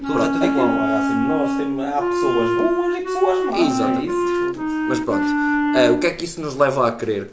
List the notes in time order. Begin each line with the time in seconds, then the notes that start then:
0.00 C#4
1.97 F4
3.01 F#4
3.54 C4
4.04 F4
4.54 D#4
5.07 D4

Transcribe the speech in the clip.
Pessoas é Pronto. tudo Aqui não igual. há assim, nós temos, há pessoas boas e pessoas más. Exatamente. É isso. Mas pronto, eh, o que é que isso nos leva a crer?